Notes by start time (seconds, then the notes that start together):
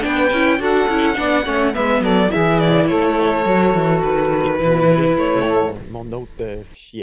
0.00 B3 D4 B4 G5
0.31 C#4 E4
0.59 D4 F#4 A4 F#5
0.88 C#4 E4
1.15 B3 D4 D5
1.43 A3 C#4 C#5
1.73 G#3 B3 B4 E5
2.00 F#3 A4 D5
2.28 E4 G#4 E5
2.35 E3
2.59 D5
2.86 A3 A4 C#5
3.45 F#3 F#4
3.74 E3
4.02 D#3 B4
4.58 E3 E4 B4
5.16 A3 C#5
5.46 A4